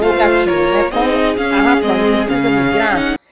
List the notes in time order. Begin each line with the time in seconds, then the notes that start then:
0.00 A3 F4 C5 F5
0.46 A#3 A#4 C#5
0.91 C4 D#4 G#4 D#5
1.37 C#4 F5
1.81 G#3 C4 D#5
2.27 C#3 C#4 F5
2.72 C#4
2.94 D#4 F#5